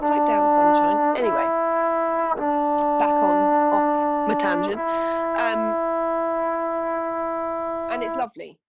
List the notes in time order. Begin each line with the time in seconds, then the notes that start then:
0.00 D4
1.18 E4
2.36 D4
4.72 E4